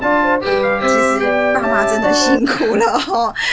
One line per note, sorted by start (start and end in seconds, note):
0.00 0.41 D4
0.00 0.41 F4
0.00 0.23 D5
0.00 0.40 A5
0.23 0.43 C5
0.41 0.81 G3
0.41 2.01 G4
0.41 0.80 B4
0.41 0.62 G5
0.62 0.81 F5
0.80 1.20 C4
0.80 1.20 C5
0.80 1.20 E5
1.20 1.60 B3
1.20 1.62 D5
1.20 1.60 G5
1.62 2.02 C#4
1.62 2.02 E5
1.62 2.39 A5
2.02 2.39 D4
2.02 2.39 F#4
2.02 2.20 D5
2.20 2.39 C5